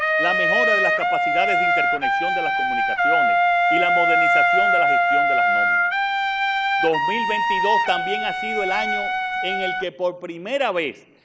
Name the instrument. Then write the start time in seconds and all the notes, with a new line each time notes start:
trumpet
0.00 D#5
0.99 F5
2.00 G5
2.96 F5
5.91 G5
6.93 A#5
7.86 F#5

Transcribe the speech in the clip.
la mejora de las capacidades de interconexión de las comunicaciones y la modernización de la gestión de las nóminas. 2022 también ha sido el año en el que por primera vez